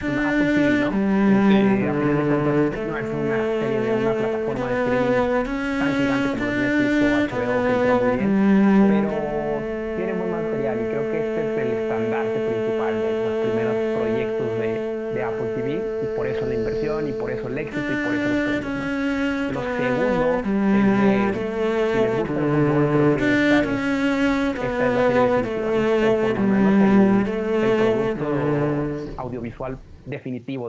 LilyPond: \new Staff \with { instrumentName = "cello" } { \time 4/4 \tempo 4 = 66 d'4 g4 d4 a4~ | a4 b4 cis'4 d'4 | b4 g4 a2~ | a1~ |
a2.~ a8 d'8~ | d'8 cis'4 b4 g4 a8~ | a8 d4 d'8 cis'4 b4 | a4 g4 a4 d4 | }